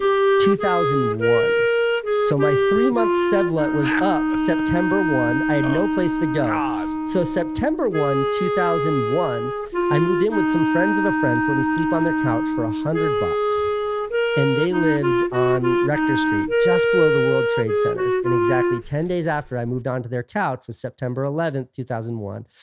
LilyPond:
\new Staff \with { instrumentName = "clarinet" } { \time 4/4 \tempo 4 = 102 g'4 gis'4 ais'4. gis'8 | g'4 f'4 dis'2~ | dis'1~ | dis'4. gis'2~ gis'8~ |
gis'8 f'4 dis'2~ dis'8~ | dis'2 gis'2 | ais'4 dis'8 f'8 fis'8 f'8 dis'4 | ais'2 gis'8 fis'8 f'4 | }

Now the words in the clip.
2001. So my three month sublet was up September 1. I had no oh, place to go. God. So September 1, 2001, I moved in with some friends of a friend. So let me sleep on their couch for a hundred bucks. And they lived on Rector Street, just below the World Trade Centers. And exactly 10 days after I moved onto their couch was September 11th, 2001.